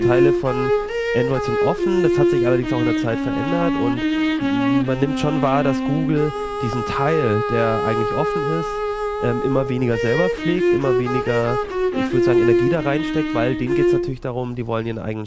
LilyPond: \new Staff \with { instrumentName = "viola" } { \time 4/4 \tempo 4 = 136 f'4 gis'4 ais'4 gis'4 | f'2 dis'4 cis'4~ | cis'4 dis'4 cis'4 c'4~ | c'2 gis'2~ |
gis'1~ | gis'2~ gis'8 ais'4 dis'8 | f'8 fis'8 gis'8 ais'8 gis'8 fis'8 c'8 f'8~ | f'4 dis'2 f'4 | }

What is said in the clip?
Mhm. Teile von Android sind offen. Das hat sich allerdings auch in der Zeit verändert und man nimmt schon wahr, dass Google diesen Teil, der eigentlich offen ist, ähm, immer weniger selber pflegt, immer weniger, ich würde sagen, Energie da reinsteckt, weil denen geht es natürlich darum, die wollen ihren eigenen